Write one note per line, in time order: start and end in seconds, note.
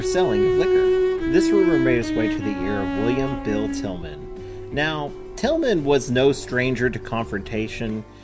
0.00 1.18 F#4
1.19 1.98 E4
2.02 2.39 D#4
2.39 3.96 C#4
3.96 7.90 F#4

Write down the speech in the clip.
selling of liquor. This rumor made its way to the ear of William Bill Tilghman. Now, Tilghman was no stranger to confrontation.